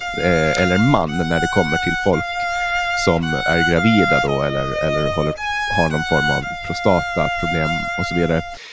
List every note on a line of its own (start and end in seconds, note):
0.00 1.04 F5
1.08 2.12 F#5
2.12 3.19 F5
3.22 3.75 F#5
3.75 4.27 F5
4.27 5.34 D#5
5.37 5.90 G#5
5.90 6.42 F#5
6.42 8.56 F5